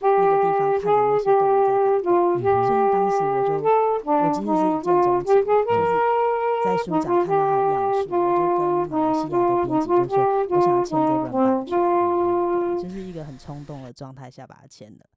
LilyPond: \new Staff \with { instrumentName = "saxophone" } { \time 4/4 \tempo 4 = 149 g'2 gis'4 g'4~ | g'4 f'4 g'2~ | g'4 a'4 d'4 dis'4 | f'4 g'8 gis'8 ais'2~ |
ais'4 dis'8 f'8 g'2 | f'2 dis'4 f'4 | dis'8 f'8 g'4 f'4 dis'4 | c'4 f'2. | }